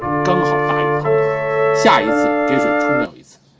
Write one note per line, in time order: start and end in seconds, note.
0.00 1.03 D3
0.00 1.02 F4
0.00 1.03 A4
0.00 1.02 D5
1.03 2.05 A3
1.03 3.06 A4
1.03 2.04 C#5
1.03 2.05 E5
2.04 3.06 D4
2.04 3.06 D5
2.04 3.06 F5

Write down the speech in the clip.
刚好大雨滂沱，下一次给水冲掉一次。